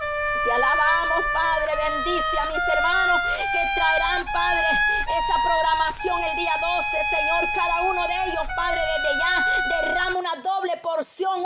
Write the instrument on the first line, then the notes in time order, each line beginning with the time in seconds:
oboe
0.00 D5
1.71 D#5
2.53 F5
3.38 G5
4.26 G#5
5.06 A#5
5.98 G#5
8.48 F#5